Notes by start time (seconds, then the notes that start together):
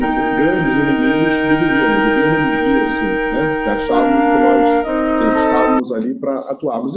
0.00 D#3 D#4 A#4 G5
3.86 A#3 D4 F5
4.83 C4 D#4 D#5
5.33 A4